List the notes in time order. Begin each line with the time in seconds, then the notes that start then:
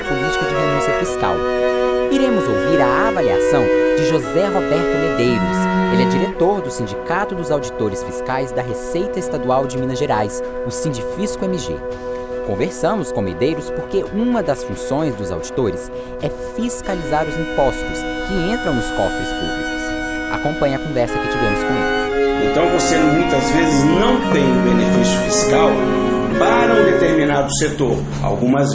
0.00 A#3 F#4 C#5 F#5
0.53 E5
1.04 B3 B4 D#5
2.12 C#4 C#5
3.16 D#4 B4
4.21 C#4 G#4 E5
5.26 F#3 F#4 A#4
6.31 B3 B4 D#5
16.83 D#4 F#5
21.06 C4 G#4 G#5
21.59 F#5
22.08 C#4 F5
22.62 C4
23.17 A#3 A#4
23.68 G#3
24.21 F#3 D#5
25.24 G#3 C4 G#4
25.77 F#4
26.31 C#3 G#3 F4 C#5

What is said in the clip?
política de renúncia fiscal. Iremos ouvir a avaliação de José Roberto Medeiros. Ele é diretor do Sindicato dos Auditores Fiscais da Receita Estadual de Minas Gerais, o Sindifisco MG. Conversamos com Medeiros porque uma das funções dos auditores é fiscalizar os impostos que entram nos cofres públicos. Acompanhe a conversa que tivemos com ele. Então você muitas vezes não tem o benefício fiscal para um determinado setor. Algumas